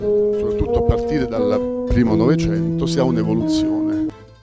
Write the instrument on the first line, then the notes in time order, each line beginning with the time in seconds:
tuba
0.00 G#3
0.65 A#3
1.35 B3
2.06 E3
3.39 D#4